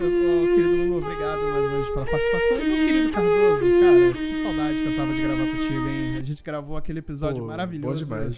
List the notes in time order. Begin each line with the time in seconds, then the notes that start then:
0.00 F4
1.01 G#4
2.07 A#4
2.58 D#4
3.13 G#4
3.61 F4
4.14 D#4